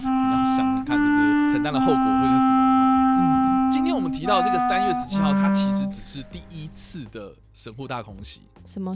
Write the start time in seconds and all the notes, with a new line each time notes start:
0.00 C4
0.85 D4
1.69 C4
4.21 B3
5.08 G3